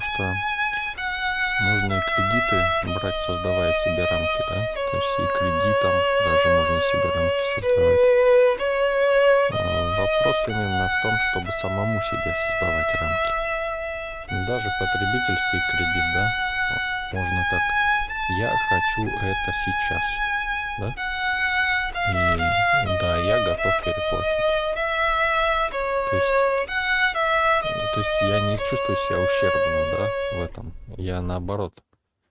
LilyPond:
\new Staff \with { instrumentName = "violin" } { \time 4/4 \tempo 4 = 63 gis''4 fis''4 e''4 dis''4~ | dis''4 cis''2. | b'4 cis''4 dis''4 fis''4 | e''2. fis''4~ |
fis''2 gis''4 a''4 | gis''2 fis''4 f''16 e''16 f''8 | dis''8. e''16 dis''4 e''4 cis''4 | fis''8 e''8 dis''4 cis''2 | }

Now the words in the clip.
что можно и кредиты брать, создавая себе рамки, да, то есть и кредитом даже можно себе рамки создавать. А, Вопрос именно в том, чтобы самому себе создавать рамки. Даже потребительский кредит, да, можно как «я хочу это сейчас», да, и, и да, я готов переплатить. То есть, то есть я не чувствую себя ущербным, да, в этом. Я наоборот